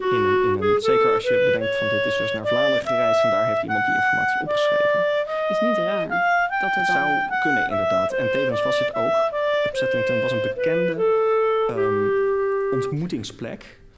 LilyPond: \new Staff \with { instrumentName = "clarinet" } { \time 4/4 \tempo 4 = 148 fis'4. gis'8 a'4 b'4 | cis''2 d''4 e''4~ | e''4 fis''2 d''4~ | d''4 dis''2 f''4 |
g''2 fis''4 e''4 | c''4 d''4 e''4 d''4 | c''2 b'4 a'4~ | a'4 g'2. | }